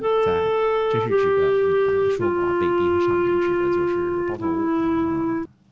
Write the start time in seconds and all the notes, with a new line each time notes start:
0.00 A4
1.09 G4
2.18 F4
4.38 E4